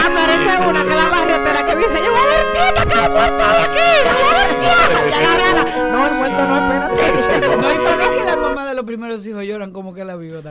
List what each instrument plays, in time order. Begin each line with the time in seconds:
0.00 bassoon C#4, clarinet F4, oboe G#4, flute C#5
0.57 bassoon F#3, clarinet F#4, oboe A#4
0.85 oboe C5, flute D#5
1.11 bassoon C#3, clarinet G#4, oboe C#5, flute F5
1.71 bassoon G#3, oboe C5, flute D#5
2.85 bassoon C#3, oboe C#5, flute F5
3.99 bassoon B3
5.12 bassoon A#3, clarinet F#4, flute F#5
5.43 clarinet E4
5.69 bassoon B3, clarinet D#4, oboe B4
6.27 bassoon F#3, clarinet C#4, oboe A#4
6.85 bassoon A#3, clarinet F#4, oboe C#5
7.42 bassoon B3, oboe B4, flute D#5
8.27 oboe A#4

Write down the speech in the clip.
aparece una que es la barriotera que dice, yo voy a ver tita que el aquí. No, el muerto no, espérate. Ese no. No, y es que las mamás de los primeros hijos lloran como que la viuda